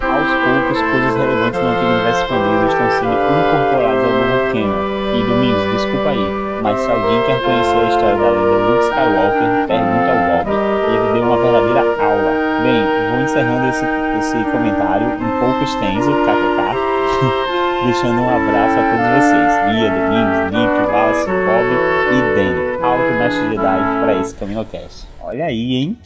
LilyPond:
<<
  \new Staff \with { instrumentName = "flute" } { \time 4/4 \tempo 4 = 79 c''2 f''4 g''4 | f''4 e''4 d''2~ | d''8. e''4 f''4 d''4 g''16~ | g''8. f''4 dis''4 d''4 g''16~ |
g''1 | a''4 ais''2 a''4~ | a''8 g''8 f''4 e''4 d''4 | cis''4 b'2 a'4 | }
  \new Staff \with { instrumentName = "oboe" } { \time 4/4 g'4 a'8 b'8 c''4. a'8 | b'4 c''4 b'2~ | b'8. c''2 ais'4~ ais'16~ | ais'8. a'4 ais'2~ ais'16~ |
ais'1 | c''4 ais'4 c''2 | a'2~ a'8 g'8 fis'8 gis'8 | a'2 gis'4 e'4 | }
  \new Staff \with { instrumentName = "clarinet" } { \time 4/4 e'2 a'4 g'4~ | g'1~ | g'4.~ g'16 f'2 dis'16~ | dis'16 d'8 c'4 g'4 f'4 dis'16~ |
dis'1~ | dis'4 f'4 g'4 f'4 | e'4 d'4 cis'4 d'8 e'8 | fis'2 e'8 d'8 cis'4 | }
  \new Staff \with { instrumentName = "bassoon" } { \time 4/4 c'8 b8 a4 f4 e4 | d4 c4 g2~ | g8. c'8 ais8 a4 ais4 dis16~ | dis8. f4 g8 a8 ais4 dis16~ |
dis4.~ dis16 dis'4~ dis'16 d'4 | c'4 d'4 e'4 f'4 | cis'4 d'4 a4 b4 | fis8 e8 d8 b,8 e4 a,4 | }
>>